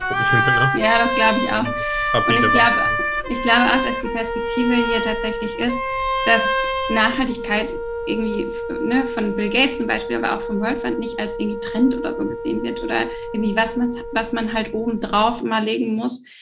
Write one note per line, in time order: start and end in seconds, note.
0.00 0.79 G4
0.79 1.60 C5
1.64 3.24 D5
3.24 4.03 C5
4.03 5.65 A#4
5.67 7.27 C5
7.27 15.38 A#4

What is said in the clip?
Probleme. Ne? Ja, das glaube ich auch. Und ich glaube, ich glaube auch, dass die Perspektive hier tatsächlich ist, dass Nachhaltigkeit irgendwie ne, von Bill Gates zum Beispiel, aber auch vom World Fund nicht als irgendwie Trend oder so gesehen wird oder irgendwie was man, was man halt oben drauf mal legen muss